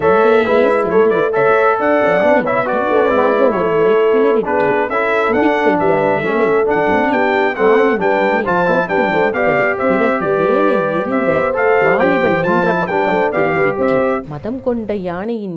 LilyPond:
<<
  \new Staff \with { instrumentName = "trumpet" } { \time 4/4 \tempo 4 = 135 e''2 cis''8 d''8 e''4 | fis''4. e''8 d''2 | cis''2 b'4 e''4 | fis''4 e''2 fis''4 |
g''4 fis''4 g''4 a''4 | g''4 f''4 e''4 d''4~ | d''4 e''4 f''4 g''4 | a''4 g''4 f''4 e''4 | }
  \new Staff \with { instrumentName = "horn" } { \time 4/4 cis''4 b'4 a'8 b'8 cis''4 | d''4. cis''8 b'2 | a'2 gis'4 a'4~ | a'4 b'4 a'2 |
g'4 a'4 b'4 c''4 | b'8 c''8 d''4 c''4 b'4~ | b'4 c''2.~ | c''4 b'8 c''8 d''8 b'8 c''4 | }
  \new Staff \with { instrumentName = "trombone" } { \time 4/4 a'4 e'2 a'4~ | a'4 d'8 e'8 fis'4 e'4~ | e'2 d'4 e'4 | d'2 cis'4 d'4~ |
d'4 c'4 d'4 f'8 e'8 | d'4 g'2.~ | g'2 a'4 g'4 | f'8 e'8 d'4 g'2 | }
  \new Staff \with { instrumentName = "tuba" } { \time 4/4 a4 gis4 a2 | d'8 cis'8 b4. a8 gis4 | a2 b4 cis'4 | d'4 g4 a4 d'8 c'8 |
b4 a4 g4 f4 | g8 a8 b4 c'4 g4~ | g4 c'8 b8 a8 g8 f8 e8 | f4 g8 a8 b8 g8 c'4 | }
>>